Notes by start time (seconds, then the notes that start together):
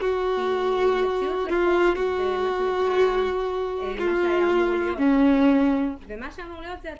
0.00 F#4
1.49 F4
1.95 F#4
3.98 F4
4.96 C#4